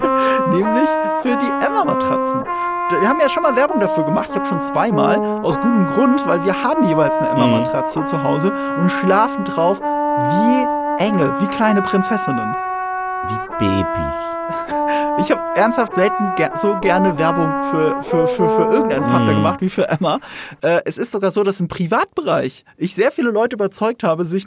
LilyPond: \new Staff \with { instrumentName = "trombone" } { \time 4/4 \tempo 4 = 98 c'4 dis'4 cis'4 c'4 | f'2 dis'4 cis'4 | gis4 cis'2 dis'4~ | dis'4 cis'2. |
d'2 cis'4 fis'4~ | fis'2 e'2 | d'4 e'4 fis'4 e'8 d'8 | cis'4. b8 a4 cis'4 | }